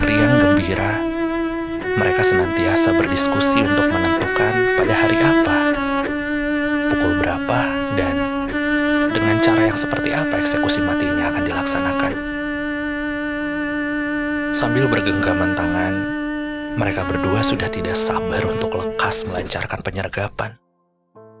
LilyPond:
\new Staff \with { instrumentName = "cello" } { \time 4/4 \tempo 4 = 99 d'4 e'2 fis'4 | e'4 cis'4 d'8 e'8 fis'4 | e'4 d'8 cis'8 d'2 | cis'2 d'4 e'4 |
d'2. cis'4 | d'1~ | d'1 | cis'4 a2. | }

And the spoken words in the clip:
riang gembira, Mereka senantiasa berdiskusi untuk menentukan pada hari apa, pukul berapa, dan dengan cara yang seperti apa eksekusi mati ini akan dilaksanakan. Sambil bergenggaman tangan, mereka berdua sudah tidak sabar untuk lekas melancarkan penyergapan.